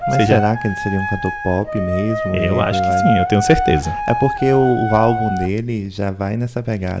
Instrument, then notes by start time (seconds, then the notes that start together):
flute
0.00 F5
0.25 F#5
0.53 G#5
1.64 D#5
2.70 F5
3.25 F#5
3.83 G#5
4.37 F#5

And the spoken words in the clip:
Mas Seja... será que ele seria um cantor pop mesmo? Eu acho que vai... sim, eu tenho certeza. É porque o, o, álbum dele já vai nessa pegada.